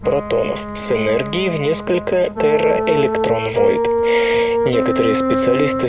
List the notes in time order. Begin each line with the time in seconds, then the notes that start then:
0.02 G#3
2.35 A3
3.53 A#3
4.71 C4